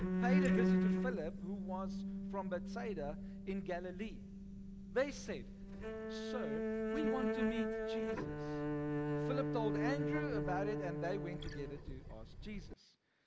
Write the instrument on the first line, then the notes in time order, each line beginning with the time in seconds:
cello
0.00 F#3
1.11 G3
5.81 A3
8.19 D3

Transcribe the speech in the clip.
paid a visit to Philip who was from Bethsaida in Galilee. They said, Sir, we want to meet Jesus. Philip told Andrew about it, and they went together to ask Jesus.